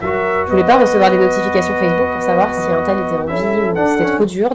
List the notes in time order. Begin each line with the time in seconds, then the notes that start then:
0.00 F#3 F#4 A#4 E5
0.46 B3 B4 D#5
3.26 C#4 E4 A4 E5
3.74 D4 F#5
4.02 C#4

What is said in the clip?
je voulais pas recevoir des notifications Facebook pour savoir si un tel était en vie ou c'était trop dur.